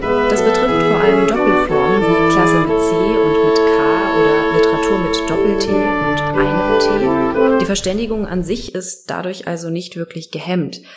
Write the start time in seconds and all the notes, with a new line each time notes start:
0.00 G#3 B3 B4 E5
0.34 F#3 A4
0.67 E3 G#4
1.00 A3 C#4
1.32 B3 D4 F#4 D5
1.67 F#4 A4 C#5
1.97 E3 D5
2.04 E4
2.33 G#4
2.65 A3 A4 C#5
5.33 G3
5.66 F#3 D4 D5
6.01 D3
6.33 G3 G4 B4
6.67 A3
6.99 C4 E4 A4
7.33 A3 C4 B4
7.50 C5